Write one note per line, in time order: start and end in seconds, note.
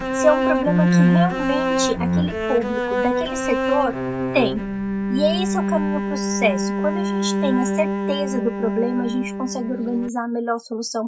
0.00 0.65 C4
0.65 1.30 F3
1.30 1.95 C4
1.96 2.29 F2
2.30 2.61 A3
2.61 3.26 B3
3.26 3.91 C4
3.91 4.56 C3
4.57 10.09 G3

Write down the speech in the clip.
Se é um problema que realmente aquele público daquele setor tem. E esse é o caminho para o sucesso. Quando a gente tem a certeza do problema, a gente consegue organizar a melhor solução